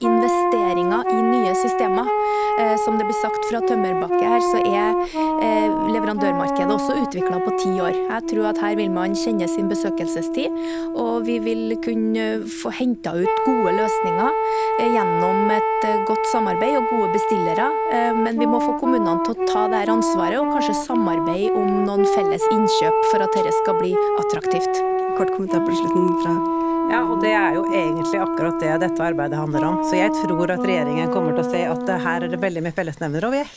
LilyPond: \new Staff \with { instrumentName = "saxophone" } { \time 4/4 \tempo 4 = 59 f'4 fis'4 gis'4. fis'8 | f'4 dis'4 cis'4 fis'4 | e'1~ | e'4 a'2.~ |
a'2 d'8 e'8 fis'8 e'8 | d'8 e'8 fis'8 g'8 a'4. gis'8 | fis'4 e'2.~ | e'4 dis'4 b2 | }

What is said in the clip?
investeringer i nye systemer. Eh, som det blir sagt fra Tømmerbakke her, så er eh, leverandørmarkedet også utvikla på ti år. Jeg tror at her vil man kjenne sin besøkelsestid, og vi vil kunne få henta ut gode løsninger gjennom et godt samarbeid og gode bestillere. Men vi må få kommunene til å ta dette ansvaret, og kanskje samarbeide om noen felles innkjøp for at dette skal bli attraktivt. Kort kommentar på slutten fra ja, og det er jo egentlig akkurat det dette arbeidet handler om. Så jeg tror at regjeringen kommer til å se at her er det veldig mye fellesnevnere. Og vi er